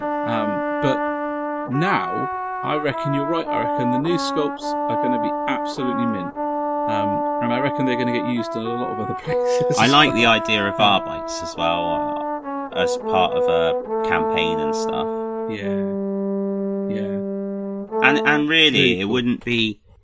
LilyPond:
\new Staff \with { instrumentName = "trombone" } { \time 4/4 \tempo 4 = 104 d'2. fis'4~ | fis'4 e'4 d'4 cis'4 | d'2 cis'4 d'4~ | d'2~ d'8 e'8 fis'4 |
b4 e'2. | d'4. cis'8 b8 a8 b4 | a2. g4~ | g2. a4 | }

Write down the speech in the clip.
Um, but now I reckon you're right. I reckon the new sculpts are going to be absolutely mint. Um, and I reckon they're going to get used in a lot of other places. I like well. the idea of Um, Arbites as well uh, as part of a campaign and stuff. Yeah, yeah. And and really, it wouldn't be.